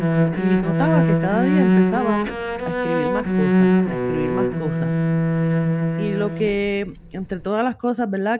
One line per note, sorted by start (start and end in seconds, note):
0.00 0.32 E3
0.35 0.63 F#3
0.63 1.28 E3
1.31 1.93 F#3
1.93 2.26 G#3
2.29 2.59 A#3
2.59 3.24 B3
3.24 3.87 F#3
3.87 4.51 B2
4.52 6.45 E3